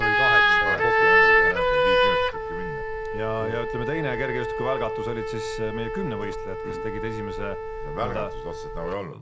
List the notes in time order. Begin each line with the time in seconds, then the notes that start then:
0.00 G#4
0.78 A4
1.54 B4
2.32 A4